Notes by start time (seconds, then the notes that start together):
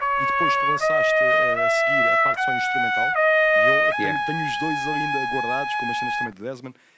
0.00 C#5
0.80 D#5
1.55 E5
2.36 F#5
3.15 D#5
3.91 G#5